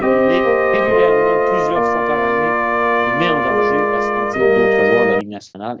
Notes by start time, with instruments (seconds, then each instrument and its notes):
0.00 tuba C4, trombone G4, horn C5, trumpet D#5
0.44 tuba A#3
0.89 tuba A3, trombone F4
1.74 tuba A#3, horn A#4, trumpet D5
3.48 tuba G#3
4.33 tuba G3, trombone A#3, trumpet D#5